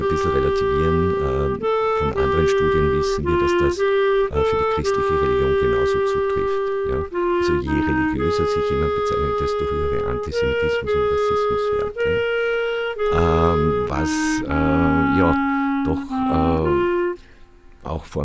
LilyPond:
\new Staff \with { instrumentName = "clarinet" } { \time 4/4 \tempo 4 = 112 g'2. a'4 | g'2 f'4 g'4 | a'4 g'2.~ | g'4~ g'16 f'4 dis'4 gis'8.~ |
gis'2.~ gis'16 ais'8.~ | ais'16 gis'2 ais'4.~ ais'16~ | ais'16 gis'4.~ gis'16 dis'4 cis'4~ | cis'2 c'4 f'4 | }